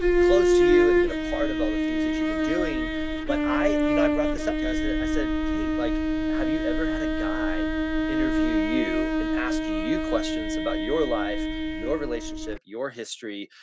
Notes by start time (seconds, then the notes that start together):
0.00 F4
1.08 D#4
3.27 D4
4.37 D#4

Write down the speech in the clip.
close to you and have been a part of all the things that you've been doing. But I, you know, I brought this up to you. I said, I said, Kait, like, have you ever had a guy interview you and ask you questions about your life, your relationship, your history?